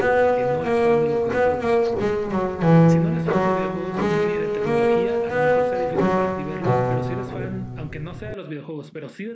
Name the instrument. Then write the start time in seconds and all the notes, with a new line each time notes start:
double bass
0.00 B3
0.63 A#3
1.33 B3
1.60 A#3
1.99 G#3
2.31 F#3
2.62 E3
3.32 F#3
4.00 G#3
4.65 A#3
5.30 B3
5.99 F#3
6.65 B2